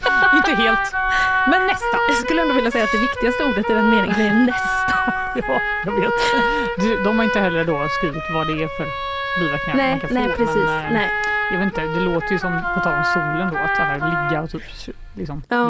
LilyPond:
\new Staff \with { instrumentName = "oboe" } { \time 4/4 \tempo 4 = 133 fis'4 g'4 fis'2 | ais'4 b'4 cis''4 b'4 | ais'4 gis'4 fis'2 | gis'4 ais'2 b'4~ |
b'4 cis''4 dis''4 cis''4~ | cis''2~ cis''8 b'8 ais'4 | gis'2 ais'4 gis'8 fis'8 | f'2 g'4 f'4 | }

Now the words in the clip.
Inte helt, men nästan. Jag skulle ändå vilja säga att det viktigaste ordet i den meningen är nästan. Ja, jag vet. De har inte heller då skrivit vad det är för biverkningar Nej, man kan nej, få. precis. Men, eh, Nej. Jag vet inte, det låter ju som, på tal om solen då, att det här ligga och typ liksom, Ja.